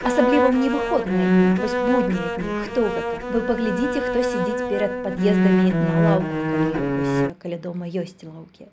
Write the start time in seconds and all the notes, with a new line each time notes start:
0.01 B3
0.52 A#3
1.09 F#3
1.57 B3
2.13 A#3
2.41 G#3
2.67 A#3
3.20 B3
5.17 F#3
5.71 E3
6.20 D#3
6.77 C#3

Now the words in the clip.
Асабліва ў невыходныя дні, вось буднія дні, хто гэта? Вы паглядзіце, хто сядзіць перад пад'ездамі на лаўках, калі вось каля дома ёсць лаўкі.